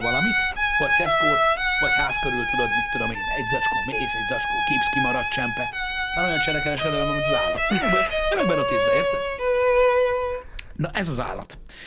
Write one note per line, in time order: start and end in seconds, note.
0.00 0.52 F#5
0.56 1.05 G#5
1.05 1.56 E5
1.56 2.08 F#5
2.08 3.13 G#5
3.14 3.91 A5
3.91 5.72 G#5
5.72 6.76 F#5
6.78 7.56 D#5
7.57 7.70 E5
7.70 7.82 F#5
7.82 8.08 E5
8.10 8.36 D#5
8.37 9.38 C#5
9.38 10.42 B4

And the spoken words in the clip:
valamit, vagy szeszkót, vagy ház körül, tudod, mit tudom én, egy zacskó mész, egy zacskó kipsz, kimaradt csempe. Aztán olyan cserekereskedelem, mint az állat. Ő meg, berotizza, érted? Na ez az állat.